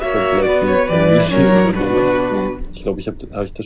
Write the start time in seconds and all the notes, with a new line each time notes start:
0.00 A#3 F#4 C#5 E5
0.41 B3 D5
0.48 B4
0.67 C#5
0.87 E3 G4 D5
1.07 E4
1.27 F#3 C#4 A#4 C#5
1.53 D4
1.64 E4
1.73 B2 D4 F#4 B4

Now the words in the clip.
kompletten Familie übernommen. Ja, Ich glaube, ich habe hab ich das